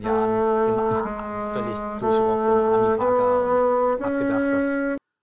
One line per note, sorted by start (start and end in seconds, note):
0.03 1.03 A3
1.04 2.00 G#3
2.00 2.97 A3
2.97 3.98 B3
3.98 4.98 C#4